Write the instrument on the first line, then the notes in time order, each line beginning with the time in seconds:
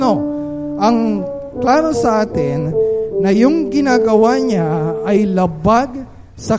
tuba
0.00 D4
1.15 C#4
1.55 B3
1.91 A#3
2.32 B3
2.71 A3
3.11 G3
3.87 A3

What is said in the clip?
know. Ang klaro sa atin na yung ginagawa niya ay labag sa